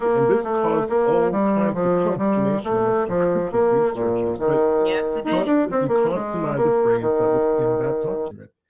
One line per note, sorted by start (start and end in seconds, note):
0.00 0.43 A#3
0.43 0.87 A3
0.89 1.31 A#3
1.31 1.74 G3
1.74 2.17 F3
2.17 2.61 G3
2.63 3.07 A3
3.08 3.51 F3
3.51 3.94 A#3
3.94 4.37 A#2
4.39 5.24 D#3
5.24 5.45 D#4
5.45 5.67 D4
5.71 5.87 C4
5.87 6.09 A#3
6.13 6.56 G#3
6.56 7.00 A#3
7.01 8.31 D#3